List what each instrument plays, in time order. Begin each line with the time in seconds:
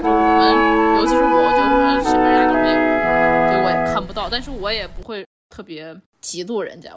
0.00 bassoon A3, clarinet E4, oboe C#5, flute F#5
0.50 flute G#5
0.76 flute A5
1.02 bassoon B3, oboe B4, flute G#5
1.55 clarinet C#4
2.01 bassoon B2, clarinet D#4, oboe A4, flute F#5
2.52 oboe G#4, flute E5
2.99 bassoon E3, clarinet B3